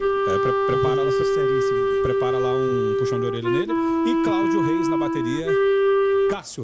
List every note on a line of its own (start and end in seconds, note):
0.00 3.41 G4
3.41 3.64 F4
3.65 5.44 E4
5.44 6.35 G4